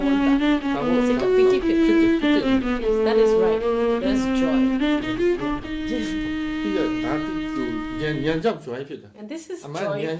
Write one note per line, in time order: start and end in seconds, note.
0.00 0.39 C#4
0.39 0.59 D4
0.61 0.80 C#4
0.80 1.19 B3
1.19 1.59 F#4
1.62 2.21 E4
2.21 2.40 D4
2.40 2.60 C4
2.61 2.81 B3
2.81 3.61 A3
3.61 4.01 A#3
4.02 4.79 C4
4.79 4.99 D4
5.02 5.17 D#4
5.17 5.37 F4
5.40 5.60 D4
5.64 8.42 D#4